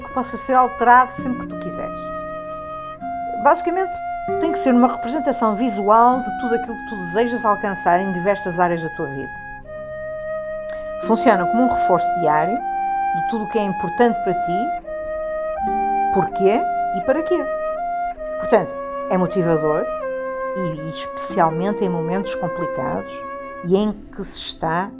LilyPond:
\new Staff \with { instrumentName = "flute" } { \time 4/4 \tempo 4 = 81 cis''2 dis''2 | f''1 | fis''4 gis''2.~ | gis''4 dis''2 f''4~ |
f''4 g''4 gis''4 f''4 | dis''4 g''4 f''4 dis''4 | f''8 dis''8 cis''4 dis''4 c''4 | cis''4 ais'4 c''4 cis''4 | }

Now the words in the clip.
que possa ser alterado sempre que tu quiseres. Basicamente, tem que ser uma representação visual de tudo aquilo que tu desejas alcançar em diversas áreas da tua vida. Funciona como um reforço diário de tudo o que é importante para ti, porquê e para quê. Portanto, é motivador e especialmente em momentos complicados e em que se está